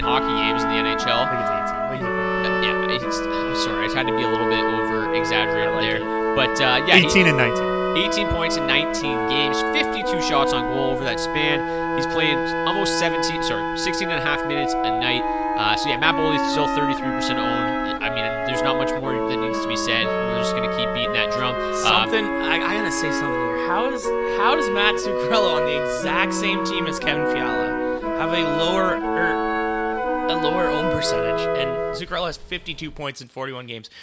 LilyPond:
<<
  \new Staff \with { instrumentName = "flute" } { \time 4/4 \tempo 4 = 60 a'4 e''4 d''2 | cis''4 b'4 cis''4 dis''4 | e''4 fis''2 gis''4~ | gis''2~ gis''8 fis''8 gis''4 |
a''4 gis''4 e''4 cis''4 | dis''2 cis''2~ | cis''4 dis''4 cis''4 b'4 | e''4 fis''4.~ fis''16 e''4~ e''16 | }
  \new Staff \with { instrumentName = "oboe" } { \time 4/4 e'2 a'4 b'4 | a'4 gis'4 a'4 b'4~ | b'4 cis''4 b'2~ | b'1 |
cis''8 dis''8 e''4 gis'4 cis''4~ | cis''4 c''4 gis'2 | cis''4 b'4. ais'8 fis'4 | b'4 cis''4 b'2 | }
  \new Staff \with { instrumentName = "clarinet" } { \time 4/4 cis'4 b4 fis'4 e'4~ | e'2. fis'4 | e'2 dis'4 e'4~ | e'1~ |
e'4 dis'4 cis'8 dis'8 e'4 | a'4 gis'8 fis'8 e'2 | fis'2 e'4 dis'4 | e'2 dis'4 gis'4 | }
  \new Staff \with { instrumentName = "bassoon" } { \time 4/4 a4 gis4 fis4 gis4 | a4 e4 a8 gis8 a8 fis8 | gis4 a4 b4 e4~ | e2 e'4 dis'4 |
cis'4 c'4 cis'8 b8 a8 gis8 | fis4 gis4 cis4 cis'16 b8. | ais4 b4 fis4 b,4 | gis4 a4 b4 e4 | }
>>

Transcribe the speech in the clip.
hockey games in the NHL. I think it's 18. I think he's a point per game. yeah, he's, I'm sorry, I tried to be a little bit over exaggerated like there, it. but uh, yeah, he- 18 and 19. 18 points in 19 games, 52 shots on goal over that span. He's playing almost 17, sorry, 16 and a half minutes a night. Uh, so yeah, Matt Boldy's still 33% owned. I mean, there's not much more that needs to be said. We're just to keep beating that drum. Um, Something I, I gotta say something here. How is how does Matt Zuccarello on the exact same team as Kevin Fiala have a lower or a lower own percentage? And Zuccarello has 52 points in 41 games.